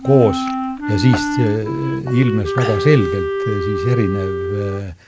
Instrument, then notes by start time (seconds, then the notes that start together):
clarinet
0.00 C4
0.77 D4
1.62 E4
2.03 F#4
2.42 G4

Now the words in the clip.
koos ja siis äh, ilmnes väga selgelt äh, siis erinev